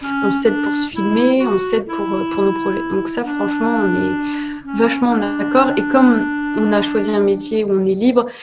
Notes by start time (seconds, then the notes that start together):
0.01 C#4
0.43 D4
0.93 E4
1.36 F#4
1.86 E4
3.23 D4
4.63 C#4
5.05 D4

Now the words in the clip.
on s'aide pour se filmer, on s'aide pour, euh, pour nos projets. Donc ça, franchement, on est vachement en accord. Et comme on a choisi un métier où on est libre,